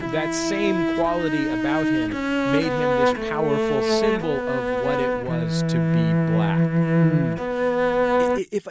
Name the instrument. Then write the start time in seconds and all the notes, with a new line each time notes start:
cello
0.00 E4
1.05 D#4
2.11 C#4
2.62 B3
3.16 A3
4.20 B3
5.27 E3
7.37 B3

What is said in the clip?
that same quality about him made him this powerful symbol of what it was to be black. Mm. If